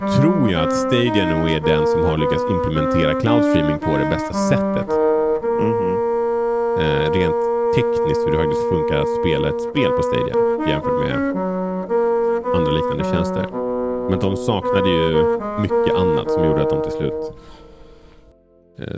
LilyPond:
\new Staff \with { instrumentName = "bassoon" } { \time 4/4 \tempo 4 = 111 g4 c'4 dis'4 ais4 | b4 c'4 d'4 dis'4 | g4 dis4 ais2~ | ais1~ |
ais2 b4 ais8 dis'8 | b8 cis'8 fis4 ais4 b4 | fis4 b,2 b4 | ais8 gis8 ais4 dis2 | }